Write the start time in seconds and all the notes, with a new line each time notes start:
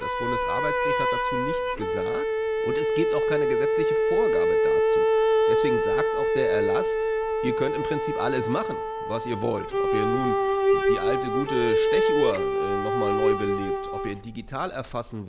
0.00 B4
1.79 A4
9.70 G4
11.46 A4
12.35 G4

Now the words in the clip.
Das Bundesarbeitsgericht hat dazu nichts gesagt. Und es gibt auch keine gesetzliche Vorgabe dazu. Deswegen sagt auch der Erlass, Ihr könnt im Prinzip alles machen, was ihr wollt. Ob ihr nun die alte gute Stechuhr äh, nochmal neu belebt, ob ihr digital erfassen